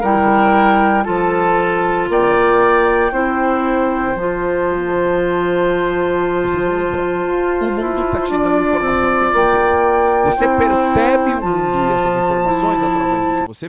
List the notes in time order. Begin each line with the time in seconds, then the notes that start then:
0.00 G3 E4 A#4 G5
1.03 F3 F4 A4 A5
2.09 A#3 D5 G5
3.11 C4 E4 C5
4.15 F3 F4 A5
7.27 F4
7.80 E4
8.29 D4 D5
8.80 C4
9.33 A#3 G5
10.36 C4 E4 C5
11.40 F3 F4 A5
12.44 E4